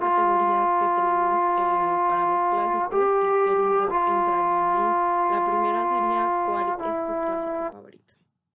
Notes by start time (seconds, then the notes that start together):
0.00 F4
2.91 G4
3.89 F4
6.78 E4